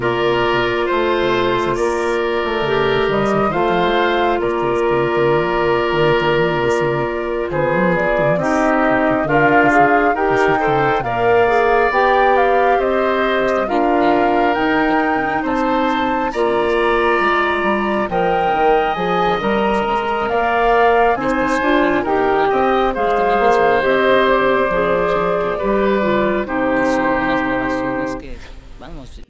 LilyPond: <<
  \new Staff \with { instrumentName = "flute" } { \time 4/4 \tempo 4 = 68 d''4 c''4 d''4. dis''8 | f''4 d''2.~ | d''8 c''8 d''8 dis''4 f''4 g''8~ | g''8 f''4 g''8 f''8 dis''4 f''8~ |
f''8 g''4 a''4 ais''4.~ | ais''8 g''4 gis''8 ais''4 f''4 | gis''4 g''4 f''4 dis''8 d''8~ | d''2 c''2 | }
  \new Staff \with { instrumentName = "oboe" } { \time 4/4 ais'4 c''4 ais'2 | c''4 ais'2.~ | ais'8 gis'4 g'4 f'4 ais'8 | c''8 d''2 c''4 ais'8~ |
ais'4. c''4 d''4.~ | d''8 dis''2~ dis''8 d''4 | c''4 ais'8 dis''8 c''2~ | c''4 b'4 g'2 | }
  \new Staff \with { instrumentName = "clarinet" } { \time 4/4 f'2. g'4 | f'1~ | f'4. dis'4 ais'8 gis'8 g'8 | a'8 ais'8 gis'8 g'2 f'8~ |
f'8 dis'2 f'4.~ | f'8 ais'4 gis'8 ais'2 | dis'8 f'8 g'4 gis'4 g'4 | gis'4 g'8 f'8 dis'2 | }
  \new Staff \with { instrumentName = "bassoon" } { \time 4/4 ais4 a4 ais8. a8. g8 | a4 ais2.~ | ais8 b4 c'4 d'4 dis'8~ | dis'8 ais4 b4 c'4 d'8~ |
d'8 dis'4 c'4 ais4 gis8 | g8 f8 dis8 f8 g8 gis8 ais4 | c'8 d'8 dis'8 c'8 gis8 ais8 c'4 | f4 g4 c2 | }
>>